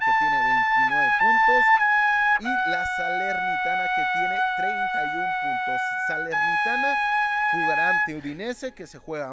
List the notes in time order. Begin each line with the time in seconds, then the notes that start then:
0.00 A5
0.89 G#5
1.19 A5
1.78 G#5
2.44 F#5
6.31 G#5